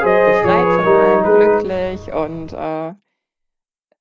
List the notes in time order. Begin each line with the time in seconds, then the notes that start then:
0.00 F#3 G#4 C5 D#5
0.43 F3 C#5
0.63 B4
0.82 G3 D#4 A#4
1.23 G#3 G#4 B4